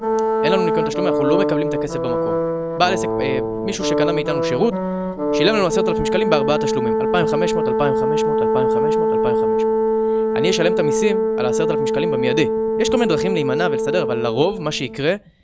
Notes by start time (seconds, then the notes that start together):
0.00 A3
0.92 D3
1.87 E3
2.80 A2
3.78 D3
4.23 E3
4.70 F#3
5.16 D3
5.65 A3